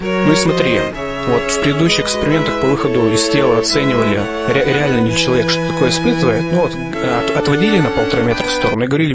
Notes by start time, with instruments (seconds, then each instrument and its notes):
0.00 cello F#3, viola F#4, violin A#4 C#5
0.45 cello F3, violin C5 D#5
0.69 cello D#3
0.92 cello C#3, viola G#4, violin C#5 E5
1.40 cello C#4
1.84 cello G#3, violin B4 D#5
2.08 viola F#4
2.29 viola E4, violin E5
2.76 cello A3, violin A4 C#5
3.68 cello G#3, violin B4 E5
4.15 cello A3, violin C#5 F#5
4.61 cello B3, viola D#4, violin B4
5.06 cello E3, viola E4, violin G#5
6.91 cello C#4, violin A4 E5
7.36 viola D4, cello D4
7.42 violin F#5
7.83 cello C#4
8.28 cello B3, violin B4 G5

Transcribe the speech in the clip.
Ну и смотри, вот в предыдущих экспериментах по выходу из тела оценивали, ре- реально ли человек что такое испытывает, ну вот от, отводили на полтора метра в сторону и говорили